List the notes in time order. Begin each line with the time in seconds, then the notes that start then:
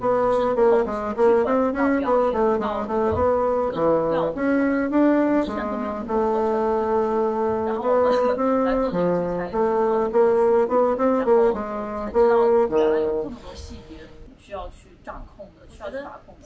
0.00 B3
0.55 A#3
0.85 G#3
1.16 A#3
1.45 C4
1.73 C#4
2.04 B3
2.32 A3
2.58 G#3
2.87 A3
3.14 B3
3.74 E3
4.35 C#4
4.90 D4
5.46 G#3
6.07 A3
7.81 B3
8.35 C4
8.91 F3
9.52 A3
10.11 A#3
10.68 B3
10.97 C4
11.24 A#3
11.53 G#3
12.12 A#3
12.68 D#3